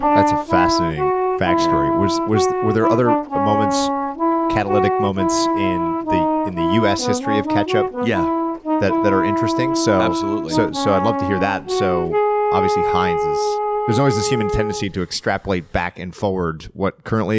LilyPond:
\new Staff \with { instrumentName = "saxophone" } { \time 4/4 \tempo 4 = 129 d'4 e'4 fis'4 e'4~ | e'4 fis'4 e'8 d'8 cis'4~ | cis'4 e'4 fis'4 e'4~ | e'4 dis'4 e'4 b8 cis'8 |
dis'8 fis'8 b8 e'4 dis'8 e'4~ | e'2~ e'8 dis'8 cis'4~ | cis'4 fis'4 gis'2~ | gis'1 | }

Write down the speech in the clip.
That's a fascinating backstory. Yeah. Was was were there other moments catalytic moments in the in the US history of ketchup? Yeah. That that are interesting. So Absolutely. So so I'd love to hear that. So obviously Heinz is there's always this human tendency to extrapolate back and forward what currently